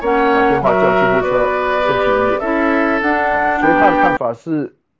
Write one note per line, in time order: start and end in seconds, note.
0.00 0.61 A#3
0.00 0.62 C#4
0.00 0.60 C#5
0.00 0.62 F#5
0.61 1.21 F#3
0.61 1.82 F#4
0.61 1.23 A#4
0.61 1.21 E5
1.21 2.41 B3
1.21 2.40 B4
1.21 2.39 D5
1.83 2.41 G4
2.39 3.01 C#4
2.39 3.01 E4
2.39 3.60 A4
2.39 2.99 E5
3.01 3.61 D4
3.01 4.17 D4
3.01 3.61 F#5
3.60 4.17 B3
3.60 4.17 G4
3.60 4.17 G5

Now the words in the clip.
打电话叫救护车送去医院，啊，所以他的看法是，